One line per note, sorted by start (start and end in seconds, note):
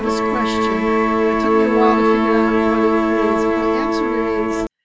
0.00 4.66 A3
0.00 4.67 E4
0.00 4.67 A4
0.00 4.67 C#5